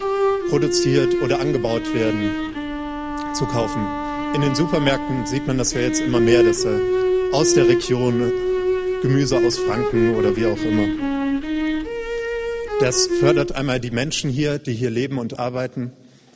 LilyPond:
\new Staff \with { instrumentName = "viola" } { \time 4/4 \tempo 4 = 142 g'4 f'2. | dis'2 d'2~ | d'1~ | d'4. dis'4 f'4 fis'8~ |
fis'4. f'4 fis'4.~ | fis'2 f'8 fis'8 gis'8 f'8 | fis'8 f'8 dis'4 cis'4 dis'4 | ais'2 gis'8 fis'8 f'4 | }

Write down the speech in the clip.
produziert oder angebaut werden, zu kaufen. In den Supermärkten sieht man das ja jetzt immer mehr, dass er aus der Region Gemüse aus Franken oder wie auch immer. Das fördert einmal die Menschen hier, die hier leben und arbeiten,